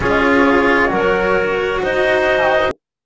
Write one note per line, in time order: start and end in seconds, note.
0.00 0.90 C#4
0.00 0.88 F4
0.00 0.91 G#4
0.00 1.81 C#5
0.88 1.81 F#3
0.88 2.70 F#4
0.88 1.82 A#4
1.82 2.71 D#4
1.82 2.71 C5
1.82 2.71 D#5